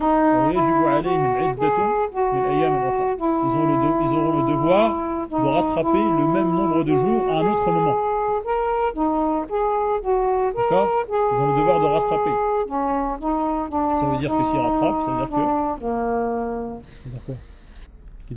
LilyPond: \new Staff \with { instrumentName = "saxophone" } { \time 4/4 \tempo 4 = 114 dis'4 e'4 fis'4 gis'4 | fis'2 e'2~ | e'2 dis'4 e'4~ | e'4 fis'4 gis'2 |
ais'4 dis'4 gis'4 fis'4 | ais'4 gis'2. | cis'4 dis'4 d'4 dis'4~ | dis'4 d'4 ais2 | }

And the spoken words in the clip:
أو يجب عليهم عدة من أيام أخر ils, ont le ils auront le devoir de rattraper le même nombre de jours à un autre moment d'accord ils ont le devoir de rattraper ça veut dire que s'ils rattrapent ça veut dire que c'est-à-dire quoi qu'ils